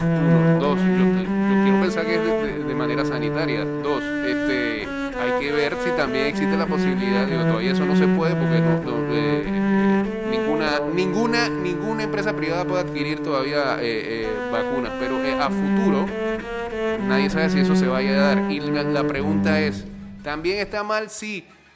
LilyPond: \new Staff \with { instrumentName = "cello" } { \time 4/4 \tempo 4 = 97 e4 fis4 g4 a4 | d2~ d16 d'4. cis'16~ | cis'16 b8 ais8 b8 a8 g8 fis8 g8 e16~ | e16 fis4 e4 d4 g8.~ |
g16 a4 d2~ d8.~ | d2. b4 | c'4 g4 a8 ais8 a8 g8 | fis4 g4 d4 g,4 | }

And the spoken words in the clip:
Uno, dos, yo, yo quiero pensar que es de- de manera sanitaria. Dos, este, hay que ver si también existe la posibilidad, digo, todavía eso no se puede porque no, no, eh, eh, ninguna, Pero- ninguna, ninguna empresa privada puede adquirir todavía eh, eh, vacunas, pero eh, a futuro nadie sabe si eso se vaya a dar. Y la, la pregunta es, ¿también está mal si